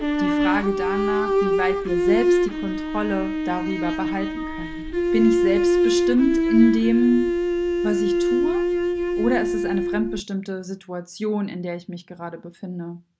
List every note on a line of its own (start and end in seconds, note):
0.00 0.61 D4
0.61 1.85 G4
1.86 2.48 F4
2.50 4.92 D#4
4.92 6.16 F4
6.18 6.80 E4
6.82 10.20 F4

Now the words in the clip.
die Frage danach, wie weit wir selbst die Kontrolle darüber behalten können. Bin ich selbstbestimmt in dem, was ich tue? Oder ist es eine fremdbestimmte Situation, in der ich mich gerade befinde?